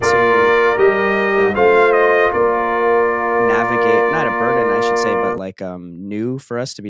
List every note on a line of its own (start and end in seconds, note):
0.01 0.77 A#3
0.01 0.77 F4
0.01 1.54 A#4
0.01 0.78 D5
0.77 1.54 G3
0.77 1.54 G4
0.77 1.54 D#5
1.54 2.32 A3
1.54 5.38 F4
1.54 2.30 C5
1.54 1.92 F5
1.92 2.31 D#5
2.31 5.38 A#3
2.31 5.38 A#4
2.31 5.38 D5